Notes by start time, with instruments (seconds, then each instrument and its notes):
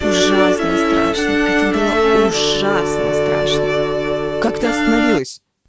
0.00 cello D4, viola F#4, violin A4 D5
0.56 cello C#4, viola E4, violin E5
1.15 cello D4, viola D4, violin F#5
1.72 cello A3, violin E5
2.01 viola C#4
2.30 cello D3, viola F#4, violin D5
4.61 viola D4, cello D4, violin F5